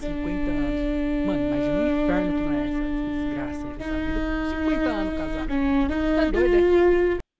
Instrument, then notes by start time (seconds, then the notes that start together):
viola
0.00 D4
3.78 D#4
5.48 C#4
5.89 D#4
6.34 F4